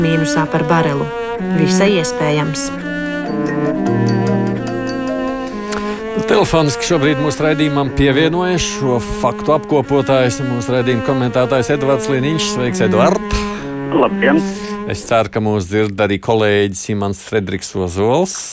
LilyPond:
\new Staff \with { instrumentName = "cello" } { \time 4/4 \tempo 4 = 128 d'4 b4 ais4 fis4 | b4 cis'4 d'4 d4 | g4.~ g16 c'2 gis16~ | gis8. a4 ais4 c'4 cis'16~ |
cis'8. cis4 gis2~ gis16~ | gis4 cis'2 c'4 | ais4 a4 gis4 fis4 | gis4 cis4 g4 gis4 | }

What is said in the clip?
mīnusā par barelu. Visai iespējams. Telefoniski šobrīd mūsu raidījumam pievienojas šo faktu apkopotājs un mūsu raidījuma komentētājs Edvards Liniņš. Sveiks, Edvards! Labdien! Es ceru, ka mūs dzird arī kolēģis Imants Frederiks Ozols.